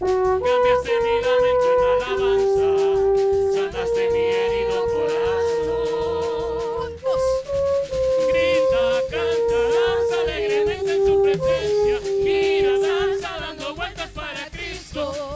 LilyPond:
\new Staff \with { instrumentName = "horn" } { \time 4/4 \tempo 4 = 145 fis'4 b'4 ais'4 b'4~ | b'4 g'2.~ | g'4 ais'2.~ | ais'1~ |
ais'4 c''4 cis''4 c''4~ | c''2 ais'2~ | ais'4 gis'4 g'4. c''8 | gis'4 g'2. | }